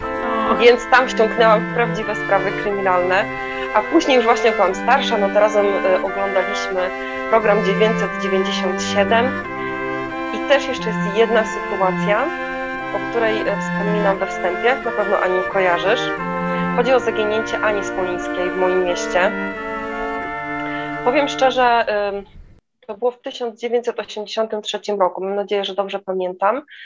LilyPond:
<<
  \new Staff \with { instrumentName = "trumpet" } { \time 4/4 \tempo 4 = 89 a'4 c''2 d''4 | e''2 f''4 g''4~ | g''4 f''4 e''4 d''4~ | d''2 c''4 g''4 |
a''2 g''2 | a''4 f''4 d''4 dis''8 d''8 | c''4 ais'2 d''4 | e''4. f''2~ f''8 | }
  \new Staff \with { instrumentName = "trumpet" } { \time 4/4 e'4 a'2~ a'8 b'8 | c''2. b'4 | c''4 d''4 c''2~ | c''4 b'4 g'4 c''4~ |
c''1~ | c''2 ais'8 d''8 c''8 ais'8 | a'4 f'2. | ais'4 a'2. | }
  \new Staff \with { instrumentName = "cello" } { \time 4/4 c'4 e'2 f'4 | g'2 a'4 d'4~ | d'4 g'2 a'4 | g'4. f'8 e'2 |
f'2. e'4 | f'8 e'8 f'2 g'4 | c'4 d'2.~ | d'4 cis'4 d'2 | }
  \new Staff \with { instrumentName = "cello" } { \time 4/4 a4. g8 f8 e8 d4 | c4 c'8 b8 a4 g4 | a4 b4 c'4 f4 | g4 g,4 c4 c'4 |
f8 g8 a8 f8 c'4 c4 | f4 a4 ais4 dis4 | f4 ais,2 ais4 | a8 g8 a4 d2 | }
>>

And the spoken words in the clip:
Więc tam wciągnęłam w prawdziwe sprawy kryminalne, a później już właśnie byłam starsza, no to razem y, oglądaliśmy program 997 i też jeszcze jest jedna sytuacja, o której e, wspominam we wstępie, na pewno Aniu kojarzysz. Chodzi o zaginięcie Ani Smolińskiej w moim mieście. Powiem szczerze, to było w 1983 roku, mam nadzieję, że dobrze pamiętam,